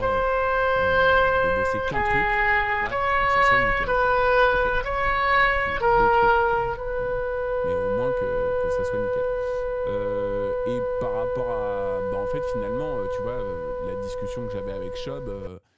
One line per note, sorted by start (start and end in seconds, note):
0.00 1.92 C5
1.92 2.89 G#4
2.90 3.87 C#5
3.87 4.83 B4
4.84 5.80 C#5
5.80 6.77 A#4
6.77 15.47 B4